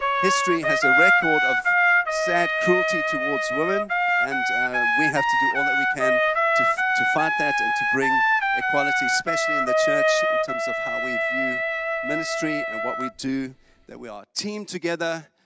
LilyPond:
\new Staff \with { instrumentName = "trumpet" } { \time 4/4 \tempo 4 = 146 cis''4. dis''8 f''4 fis''4 | f''4 dis''2.~ | dis''4. f''4 fis''4 gis''8~ | gis''8 ais''4 fis''4 dis''4 e''8~ |
e''8 fis''4 gis''2 a''8~ | a''8 g''8 fis''4. e''4 dis''8~ | dis''4. e''2~ e''8~ | e''1 | }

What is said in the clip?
history has a record of sad cruelty towards women, and uh, we have to do all that we can to, f- to fight that and to bring equality, especially in the church, in terms of how we view ministry and what we do, that we are a team together,